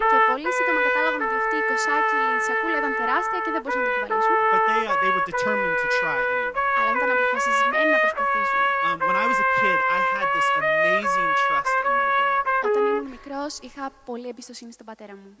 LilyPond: \new Staff \with { instrumentName = "trumpet" } { \time 4/4 \tempo 4 = 147 a'4 b'2 a'4~ | a'1~ | a'4 b'4 a'2 | cis''4 b'2. |
cis''4 b'4 cis''4 dis''4 | cis''2 c''2~ | c''4 cis''4 dis''4 cis''4~ | cis''8 c''8 cis''4. c''8 gis'4 | }